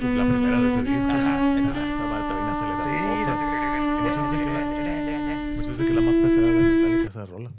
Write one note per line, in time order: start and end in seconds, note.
0.00 0.86 B3
0.86 1.71 C#4
1.74 5.78 D4
5.78 7.07 E4